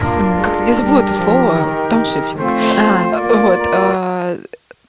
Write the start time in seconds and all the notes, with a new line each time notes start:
0.00 A#3 D4 F4 A#4
0.37 G#3
0.79 G3 G4
1.17 F3
1.57 D#3 D#4
2.36 A3 C4 F4 C5
3.16 A#3 D5
3.56 A#4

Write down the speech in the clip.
Мгм. как я забыла это слово, дауншифтинг. А, А, Вот. а,